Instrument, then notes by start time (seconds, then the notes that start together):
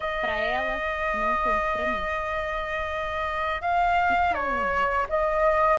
flute
0.00 D#5
3.61 F5
4.34 C#5
5.09 D#5